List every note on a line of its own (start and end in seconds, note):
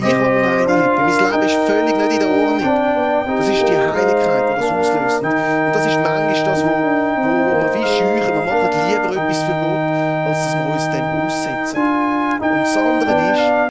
0.00 0.65 C4
0.00 0.67 G4
0.00 0.99 C5
0.00 0.65 D#5
0.65 1.30 D4
0.65 1.30 F4
0.65 1.31 F5
0.99 2.62 A#4
1.30 2.60 D#4
1.30 2.28 D#4
1.30 3.92 G5
2.28 2.60 D4
2.61 2.94 C4
2.61 3.26 D4
2.61 3.27 D5
2.94 3.25 B3
3.25 3.57 C4
3.25 4.57 D#4
3.25 3.92 G4
3.60 3.92 A#3
3.92 4.57 G#3
3.92 4.58 C5
3.92 5.22 F5
4.57 5.22 A#3
4.57 5.22 D4
4.57 7.19 A#4
5.22 6.52 D#3
5.22 8.48 D#4
5.22 7.81 G5
6.54 6.83 D#4
6.83 7.16 D4
7.16 7.49 C4
7.16 8.50 C5
7.51 7.83 A#3
7.81 8.49 G#3
7.81 9.12 F5
8.49 9.14 A#3
8.49 9.14 D4
8.49 12.72 A#4
9.14 11.10 D#3
9.14 11.75 D#4
9.14 11.74 G5
11.13 11.73 D#4
11.73 12.38 D4
11.73 12.39 F4
11.73 12.39 G#5
12.39 13.04 D#4
12.39 13.06 D#4
12.39 13.37 G5
12.72 13.05 C5
13.05 13.69 B3
13.05 13.69 D4
13.05 13.69 D5
13.37 13.69 F5